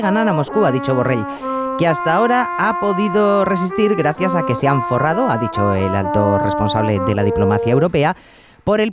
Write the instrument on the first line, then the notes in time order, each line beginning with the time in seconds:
trombone
0.00 D#4
0.50 C#4
1.39 C4
1.87 F4
3.69 G4
4.16 C4
4.63 F4
5.11 E4
5.53 F4
5.78 E4
6.01 D4
6.93 C4
7.16 A#3